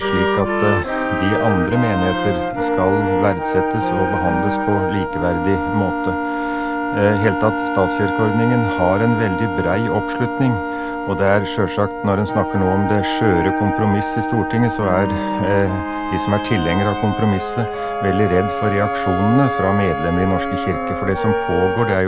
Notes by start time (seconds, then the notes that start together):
0.00 G3 G4 A#4 D5
0.42 F4 A4
0.82 C4 D#4 G4 D#5
1.29 A#3
1.69 G#3 C5 F5
2.10 F3
2.52 A#3 D4 A#4
3.36 D#3 D#4 G5
3.79 F3
4.25 G3
4.66 D#3
5.05 A#3 D4 F5
12.25 D#4 G5
14.79 G3 A#5
15.63 G#3 C5 G#5
16.49 F#5
17.34 G#4
17.71 C#5 F5
18.19 C#3
20.28 C#4
20.69 C4
21.11 A#3 A#4 G5